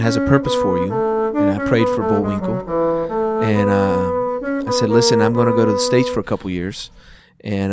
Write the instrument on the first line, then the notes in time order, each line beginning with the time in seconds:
bassoon
0.00 C#4
0.42 B3
0.89 A3
1.32 D4
1.56 C#4
1.76 B3
1.99 A3
2.22 G#3
2.40 F#3
2.66 E3
3.08 A3
3.53 B3
4.40 C#4
4.65 B3
4.88 A#3
5.31 B3